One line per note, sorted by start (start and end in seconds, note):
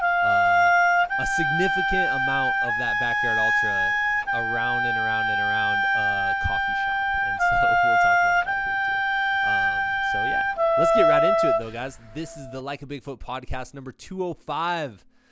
0.00 1.05 F5
1.09 2.66 G5
2.66 4.24 G#5
4.25 7.38 G5
7.38 8.44 F5
8.44 10.55 G5
10.56 11.61 E5